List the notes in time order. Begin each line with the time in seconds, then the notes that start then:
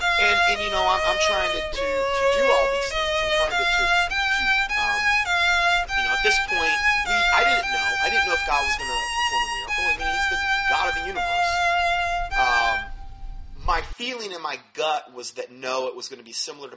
0.00 F5
0.55 D#5
1.75 C#5
2.90 D#5
3.50 F5
4.09 G5
4.68 G#5
5.25 F5
5.88 G5
6.47 G#5
7.05 F5
7.62 G5
8.51 G#5
8.79 A#5
9.67 G#5
9.99 G5
11.15 F5
12.30 G5